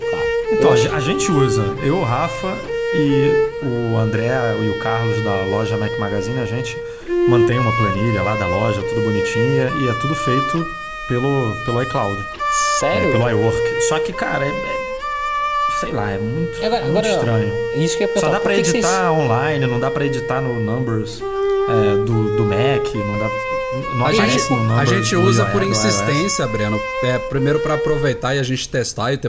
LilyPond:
\new Staff \with { instrumentName = "viola" } { \time 4/4 \tempo 4 = 68 ais'8 a'8 g'4 c''4 ais'8 a'8 | ais'1 | f'8 cis''8 c''4 ais'4 d''4 | dis''2 d''8 c''8 ais'4 |
c''4 d''4 ais'2~ | ais'1 | g'4 gis'4 c''4 cis''4 | dis''4 cis''4 c''4 ais'4 | }